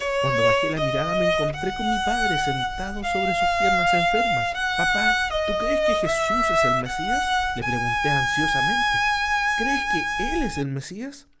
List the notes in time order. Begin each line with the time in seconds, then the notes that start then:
0.00 C#5
0.76 D#5
1.53 F#5
3.02 F5
4.54 F#5
5.30 D#5
6.06 E5
6.85 F#5
7.61 G#5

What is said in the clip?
Cuando bajé la mirada me encontré con mi padre sentado sobre sus piernas enfermas. Papá, ¿tú crees que Jesús es el Mesías? Le pregunté ansiosamente. ¿Crees que Él es el Mesías?